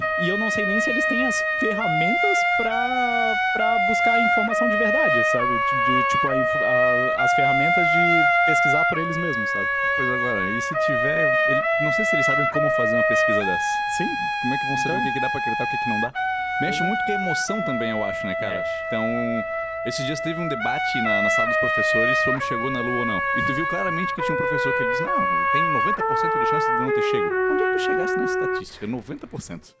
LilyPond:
\new Staff \with { instrumentName = "trumpet" } { \time 4/4 \tempo 4 = 67 dis''2 f''4 fis''4 | f''4 dis''4 cis''4 dis''4 | f''2 cis''2 | dis''4 e''4 dis''4 gis''4~ |
gis''2 fis''4. e''8~ | e''2. fis''8 e''8 | dis''4 cis''2 b'4 | cis''4 a'4 gis'8 fis'4. | }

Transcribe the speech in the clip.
E eu não sei nem se eles têm as ferramentas pra, pra buscar a informação de verdade, sabe? De, de, tipo, a a- as ferramentas de pesquisar por eles mesmos, sabe? Pois agora, e se tiver. ele- não sei se eles sabem como fazer uma pesquisa dessa. Sim. Como é que vão saber Então- o que, que dá pra acreditar e o que, que não dá? Mexe muito com a emoção também, eu acho, né, cara? Mexe. Então. Esses dias teve um debate na, na sala dos professores se o homem chegou na lua ou não. E tu viu claramente que tinha um professor que ele disse: Não, tem 90% de chance de não ter chego. Onde é que tu chegasse nessa estatística? 90%.